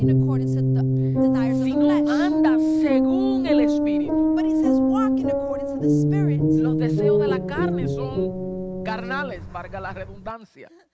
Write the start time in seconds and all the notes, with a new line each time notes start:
0.00 C3
1.14 C4
1.73 D4
2.30 D#4
2.88 C4
3.47 D4
4.08 D#4
4.63 C4
5.23 C#4
5.80 D3
6.39 D#3
6.96 G#3
7.26 F#3
7.57 F3
7.80 C#3
8.14 F#3